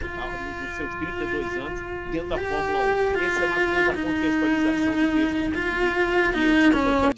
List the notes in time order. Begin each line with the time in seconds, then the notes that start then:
0.02 F4
2.37 G4
3.14 F4
3.94 D#4
5.54 F4
6.33 D#4
6.72 C#4